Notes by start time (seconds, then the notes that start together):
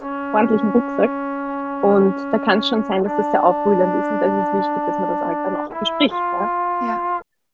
0.00 C#4
3.04 D4
5.71 E4
6.09 F4